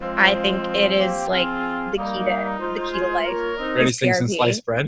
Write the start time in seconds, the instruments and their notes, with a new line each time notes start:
0.00 bassoon F3, clarinet G#3, oboe C4, flute F4
0.96 clarinet A#3, flute G4
1.29 clarinet C4, oboe F4, flute G#4
1.94 bassoon G3, clarinet A#3, oboe D#4, flute A#4
2.58 bassoon G#3, clarinet F4, flute C5
2.92 oboe G#4
3.22 bassoon A#3, oboe A#4, flute C#5
3.57 bassoon C4, clarinet D#4, flute D#5